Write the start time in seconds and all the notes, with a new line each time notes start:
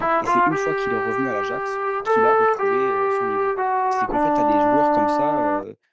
0.00 E4
0.26 F4
0.51 G4
2.05 A4
2.58 G4
3.57 F#4
4.11 D4